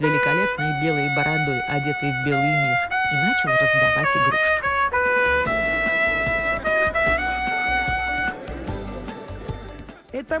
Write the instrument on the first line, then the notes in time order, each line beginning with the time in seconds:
trumpet
0.02 B4
0.57 F#5
2.31 F5
2.90 F#5
3.46 D#5
4.03 C#5
4.31 D#5
4.62 C#5
4.91 B4
5.46 E5
6.63 D#5
6.94 E5
7.18 F#5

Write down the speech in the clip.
великолепной белой бородой, одетый в белый мех, и начал раздавать игрушки. «Это